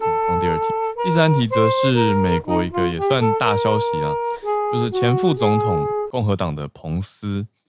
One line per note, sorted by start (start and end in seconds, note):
0.00 0.95 A4
0.95 1.43 A#4
1.50 1.93 C5
1.93 2.42 A#4
2.44 2.68 D#4
2.70 2.94 F4
2.96 3.18 G4
3.18 3.41 A4
3.41 4.39 A#4
4.41 4.88 G#4
4.88 5.37 F#4
5.37 6.10 G#4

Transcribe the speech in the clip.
我们放第二题。第三题则是美国一个也算大消息啊，就是前副总统共和党的彭斯，